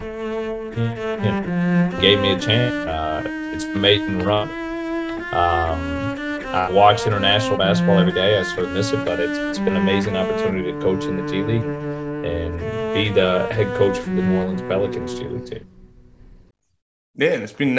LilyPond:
\new Staff \with { instrumentName = "cello" } { \time 4/4 \tempo 4 = 124 a4. ais8 a8 g8 f4 | c'4 d'4 dis'2~ | dis'4 e'4.~ e'16 f'4 cis'16~ | cis'8. d'8 c'8 ais4 c'4 f16~ |
f8. f'4 cis'4 d'4 g16~ | g8. a4 d2~ d16~ | d2 a4 ais4 | b4 fis4 b,2 | }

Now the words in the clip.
and gave me a chance. Uh, it's an amazing run. Um, I watch international basketball every day. I sort of miss it, but it's it's been an amazing opportunity to coach in the G League and be the head coach for the New Orleans Pelicans G League team. Yeah, and it's been.